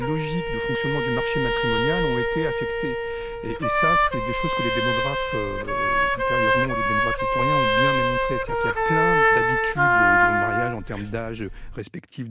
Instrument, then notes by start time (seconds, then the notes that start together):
oboe
0.00 A#4
3.61 D5
4.10 C5
5.66 C#5
6.18 C5
6.68 C#5
7.17 C5
8.47 A#4
8.75 A4
9.75 F4